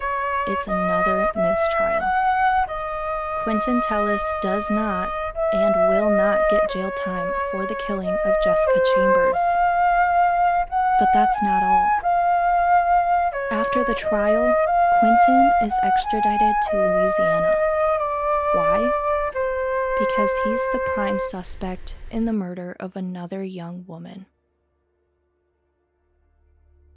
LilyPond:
\new Staff \with { instrumentName = "flute" } { \time 4/4 \tempo 4 = 90 cis''4 dis''4 e''4 fis''4 | dis''1 | e''4 dis''4 cis''2 | dis''4 c''4 f''2 |
fis''4 gis''4 f''2 | cis''4 dis''4 f''4. fis''8 | gis''4 dis''2 d''4~ | d''4 c''2. | }